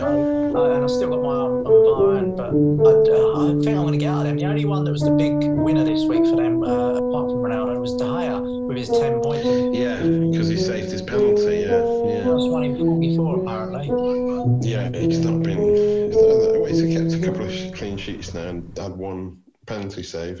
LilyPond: \new Staff \with { instrumentName = "tuba" } { \time 4/4 \tempo 4 = 108 d'4 b2 a8 g8 | fis8 d8 a4 d2~ | d4 d'4 dis'4 e'4 | b1 |
ais4 b4 e4 fis4 | gis4 ais4 b4 e4 | fis4 b4 b,4 e4 | gis4 a4 e4 fis4 | }